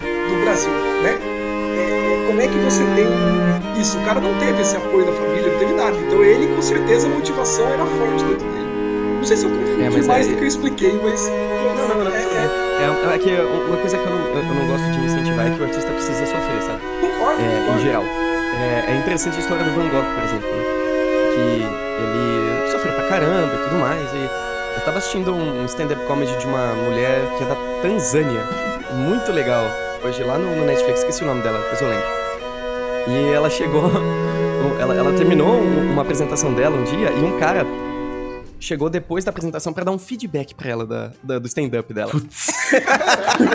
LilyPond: <<
  \new Staff \with { instrumentName = "violin" } { \time 4/4 \tempo 4 = 50 ais'4 c''4 d''4 dis''8 d''8 | c''4 ais'2 gis'4~ | gis'4 dis''4 fis''4 dis''4 | gis''4 e''4 fis''4 gis''4 |
fis''8 e''8 dis''4 e''2 | fis''4 dis''2~ dis''8 e''8 | fis''4 dis''4 e''4 dis''4 | cis''2 b'2 | }
  \new Staff \with { instrumentName = "violin" } { \time 4/4 f'8 g'8 gis'2 ais'4 | gis'2 g'4 dis'4~ | dis'4 b'4 cis''4 b'4~ | b'4 ais'4 b'2 |
ais'4 c''4 cis''2~ | cis''4 b'2. | cis''4 b'4 cis''4 b'4~ | b'4 ais'4 fis'2 | }
  \new Staff \with { instrumentName = "viola" } { \time 4/4 d'4 dis'4 f'4 dis'4~ | dis'4 f'4 dis'8 cis'8 b4~ | b4 gis'4 fis'2 | e'2 fis'4 e'8 dis'8 |
cis'4 fis'4 gis'2 | fis'1~ | fis'1 | gis'4 fis'8 e'8 d'2 | }
  \new Staff \with { instrumentName = "cello" } { \time 4/4 ais4 gis4 g8 f8 g4 | gis4 cis4 dis4 gis,4~ | gis,4 gis4 ais4 b4 | e4 cis'4 dis'4 e'4~ |
e'4 dis'4 cis'2 | ais4 b2. | ais4 b4 ais4 b4 | e4 fis4 b,2 | }
>>